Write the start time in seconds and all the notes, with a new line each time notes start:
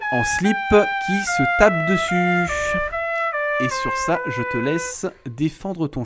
0.00 G#5
0.43 G5
1.26 F5
1.66 E5
2.07 F5
2.48 D5
2.91 E5
3.32 D5
3.70 C5
4.13 B4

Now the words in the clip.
en slip qui se tapent dessus. Et sur ça, je te laisse défendre ton